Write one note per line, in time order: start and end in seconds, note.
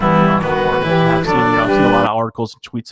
0.00 0.42 E3
0.00 0.41 G3
0.00 0.42 B3
0.00 0.41 E4
0.42 0.83 D#3
0.42 0.81 B3
0.42 0.86 F#4
0.42 1.25 B4
0.81 1.25 E3
0.81 1.23 E4
0.81 1.23 G4
1.23 1.66 F#3
1.23 2.07 D4
1.23 1.63 A4
1.23 1.67 D5
1.63 2.07 G3
1.63 2.05 G4
1.63 2.07 B4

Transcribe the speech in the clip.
um, or that have seen, you know, I've seen a lot of articles and tweets